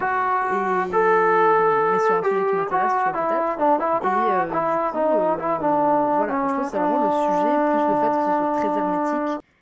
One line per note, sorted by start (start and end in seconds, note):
0.00 0.89 F#4
0.92 2.22 A4
2.22 2.67 G4
2.70 3.13 F#4
3.13 3.58 E4
3.58 3.79 D4
3.79 4.01 E4
4.03 4.47 F#4
4.52 4.93 E4
4.93 5.38 D#4
5.38 5.60 E4
5.60 6.27 D4
6.27 6.72 C#4
6.73 9.40 D4